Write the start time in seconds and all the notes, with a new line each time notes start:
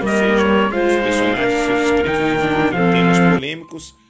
0.00 G3 A#3 A#4 D#5
0.38 C#5
0.69 G#3 F4 C5 F5
1.02 D#4
1.37 A#3 D4 A#4
2.04 D#3 D#4 G5
2.40 D4
2.72 F3 C4 A4 F5